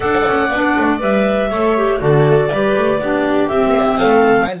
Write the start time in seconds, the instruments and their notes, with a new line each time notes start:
0.00 double bass D4, clarinet A4 F#5, viola D5
0.27 double bass C#4
0.50 double bass B3, clarinet D4
0.76 double bass A3
0.99 double bass G3, clarinet B4 E5
1.49 double bass A3, clarinet A4, viola C#5
1.77 clarinet G4
1.99 double bass D3, clarinet F#4 D5, viola A4
2.50 double bass G3, clarinet G4, viola B4
2.76 double bass A3
2.99 double bass B3, clarinet D4, viola G4
3.48 clarinet C4 E5, double bass C4
3.98 double bass A3, viola A4, clarinet F5